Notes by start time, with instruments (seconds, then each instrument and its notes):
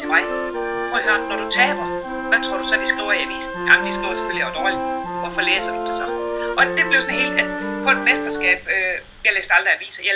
0.00 bassoon D4, clarinet F4, oboe A4, flute D5
0.27 bassoon C4
0.52 bassoon A#3, oboe D5, flute G5
0.90 bassoon B3
1.00 bassoon A#3, clarinet E4, oboe C5
1.27 bassoon A3
1.49 bassoon G3, clarinet F4, flute A5
1.79 bassoon F3
2.01 bassoon C4, clarinet E4, flute G5
3.53 bassoon F3, clarinet F4, flute A5
3.79 bassoon G3
4.05 bassoon A3
4.31 bassoon F3
4.54 bassoon C4, clarinet E4, flute G5
5.03 bassoon F3, flute A5
5.09 clarinet F4
5.32 clarinet E4, flute G5
5.54 bassoon A3, clarinet F4, flute F5
6.05 bassoon A#3, flute G5
6.16 flute D5
6.31 oboe A#4
6.55 bassoon F3, oboe A4, flute C5
6.79 clarinet E4
7.07 bassoon F#3, clarinet D4, flute D5
7.58 bassoon G3, flute A#4
7.84 oboe G4
8.06 bassoon D3, flute A4
8.32 oboe F#4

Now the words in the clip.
til mig, prøv at høre, når du taber, hvad tror du så, de skriver i avisen? Jamen, de skriver selvfølgelig, at jeg er dårlig. Hvorfor læser du det så? Og det blev sådan helt, at på et mesterskab, øh, jeg læste aldrig aviser, jeg